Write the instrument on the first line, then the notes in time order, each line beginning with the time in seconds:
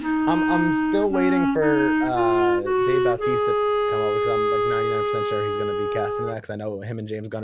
clarinet
0.00 D#4
1.09 C#4
1.57 D#4
2.13 F4
2.62 F#4
3.17 G#4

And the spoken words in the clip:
I'm I'm still waiting for uh, Dave Bautista to come over because I'm like 99 percent sure he's going to be casting that because I know him and James Gunn